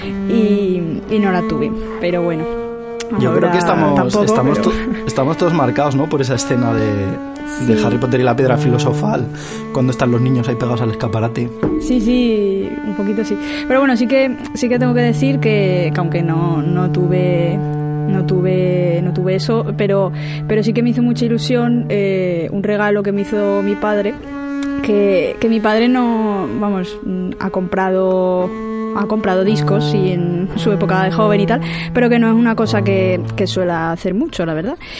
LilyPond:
\new Staff \with { instrumentName = "double bass" } { \time 4/4 \tempo 4 = 57 g4 a4 ais4 a8 g8 | a4 d'4 cis'4 d'4 | d4 a2. | d'2 d2~ |
d1~ | d2 d'4 cis'4 | gis2. a4 | d4 e2 a,4 | }